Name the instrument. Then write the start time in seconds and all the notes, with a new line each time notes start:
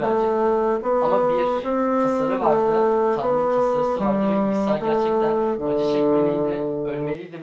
bassoon
0.00 A3
0.82 B3
1.63 C4
2.40 A3
3.20 B3
3.98 G3
4.79 A3
5.58 D3